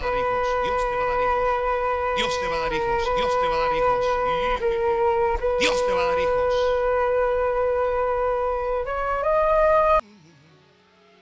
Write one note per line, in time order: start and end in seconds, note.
0.01 2.70 B4
2.70 3.04 A#4
3.04 4.58 B4
4.60 5.37 A#4
5.40 8.85 B4
8.85 9.23 C#5
9.23 10.00 D#5